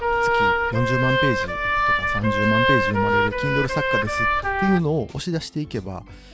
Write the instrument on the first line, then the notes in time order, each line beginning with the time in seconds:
oboe
0.00 A#4
0.73 C5
1.47 D5
2.22 C5
2.93 A#4
3.30 B4
3.68 C5
4.06 D5
4.42 G4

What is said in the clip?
月40万ページとか30万ページ読まれる Kindle 作家ですっ ていうのを押し出していけば